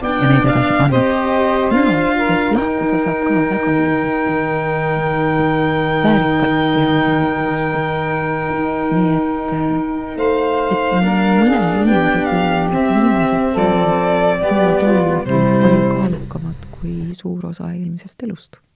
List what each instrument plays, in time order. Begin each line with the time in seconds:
0.00 tuba B3, cello D4, saxophone D5, violin G5
0.47 violin F5
0.88 tuba C4, cello G4, saxophone C5, violin D#5
1.70 tuba D4, cello F4, violin F5
2.17 saxophone A#4
2.57 tuba D#4, cello D#4, violin G5
4.26 tuba D#3
8.49 tuba D#4
10.15 tuba A3, saxophone C5, violin F5
11.01 tuba A#3, cello D4, saxophone A#4
11.44 saxophone G#4
11.85 tuba B3, saxophone G4, violin G5
12.25 violin F5
12.71 tuba C4, cello C4, violin E5
13.52 tuba F3, saxophone A4, violin D5
14.39 tuba G3, cello B3, saxophone G4
14.81 saxophone F4
15.24 tuba C3, cello G3, saxophone E4, violin C5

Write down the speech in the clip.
ja neid edasi kannaks. jaa, sest lahkuda saab ka väga ilusasti. kindlasti. väärikalt ja, ja ilusti. nii et et, mõne inimese puhul need viimased päevad võivad ollagi palju kaalukamad kui suur osa eelmisest elust